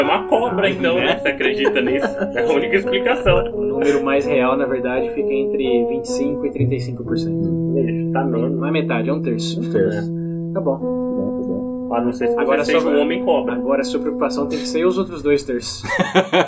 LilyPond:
\new Staff \with { instrumentName = "tuba" } { \time 4/4 \tempo 4 = 128 fis'4 fis4 cis'4 gis4 | cis'4 ais4 b4 ais8 gis8 | ais4 b4. ais8 gis4 | ais4 b4 b,4 e4~ |
e1~ | e2. b4~ | b2 ais4 b4~ | b1 | }